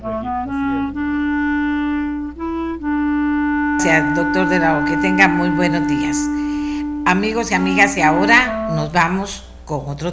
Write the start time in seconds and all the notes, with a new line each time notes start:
0.00 A3
0.22 B3
0.45 C#4
0.92 D4
2.35 E4
2.78 D4
7.48 C#4
7.95 D4
8.42 A3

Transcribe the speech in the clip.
regir. Así es, doña Mel. Gracias, doctor de la O. Que tenga muy buenos días. Amigos y amigas, y ahora nos vamos con otro